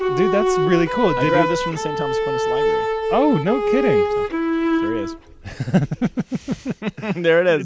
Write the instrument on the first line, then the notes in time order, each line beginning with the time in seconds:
violin
0.00 F#4
0.86 B4
1.75 A4
3.44 G#4
4.31 E4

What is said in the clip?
Dude, that's really cool. I Did grabbed you- this from the St. Thomas Aquinas Library. Oh, no kidding. So there he is. there it is.